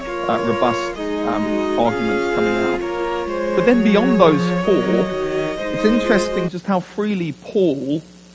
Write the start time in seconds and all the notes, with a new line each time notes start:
0.00 A#3 A#4 C#5
0.07 F4
0.95 G#3 D#4 G#4 D#5
1.42 F#4
1.85 C#4 F4 G#4 F5
2.32 C4
2.80 A#3 A#4 C#5
3.25 G#3 C5
3.68 F#3 G#4 C#5
4.18 F3
4.63 F#3 A#4 D#5
5.07 D#3 F#4
5.57 G#3 D#4 C5
6.03 F4
6.27 F#4